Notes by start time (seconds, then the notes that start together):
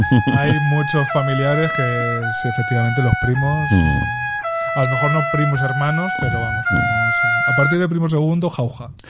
0.00 G#5
1.09 E5
2.21 F#5
3.33 G#5
4.43 E5
5.54 F#5
6.65 F5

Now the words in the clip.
hay muchos familiares que sí, efectivamente los primos, Mm. A lo mejor no primos hermanos, pero vamos, primos. A partir de primo segundo, jauja.